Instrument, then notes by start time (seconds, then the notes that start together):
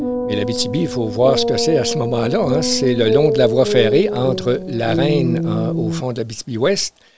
tuba
0.00 B3
1.23 A#3
2.43 B3
3.04 A3
3.61 G#3
4.24 F#3
4.85 E3